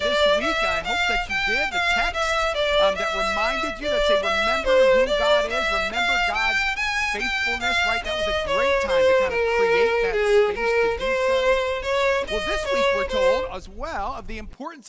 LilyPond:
\new Staff \with { instrumentName = "violin" } { \time 4/4 \tempo 4 = 142 d''4 e''4 f''4 g''4 | f''4 e''4 d''4 e''4~ | e''4 d''4 e''4 c''4 | d''4 e''4 f''4 g''4 |
gis''4 g''4 f''4 dis''4 | cis''4 c''4 ais'2 | gis'4 ais'4 c''2 | cis''4 dis''4 cis''4 c''4 | }